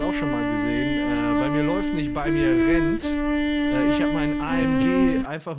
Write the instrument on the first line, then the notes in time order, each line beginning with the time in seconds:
viola
0.00 D4
2.24 E4
3.02 D4
4.47 C4